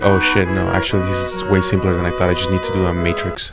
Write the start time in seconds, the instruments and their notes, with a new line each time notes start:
0.00 bassoon B3, clarinet D#4, oboe F#4, flute B4
0.43 bassoon E3, clarinet E4, oboe G#4
0.65 oboe A#4, flute C#5
0.87 bassoon B2, clarinet F#4, oboe B4, flute D#5
1.30 bassoon F#3, oboe A#4, flute C#5
1.73 bassoon B2, oboe B4, flute D#5
2.20 bassoon B3
2.61 bassoon A#3
2.93 bassoon G#3, clarinet G#4, flute E5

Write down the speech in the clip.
oh shit, no, actually this is way simpler than I thought. I just need to do a matrix.